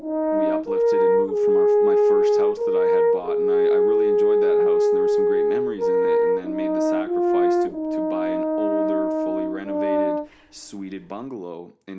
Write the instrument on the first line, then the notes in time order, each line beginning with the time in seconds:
horn
0.00 D#4
0.66 A#4
1.28 G#4
2.57 A#4
3.24 G#4
5.78 A#4
6.44 D#4
7.05 F4
7.72 D#4
9.63 D4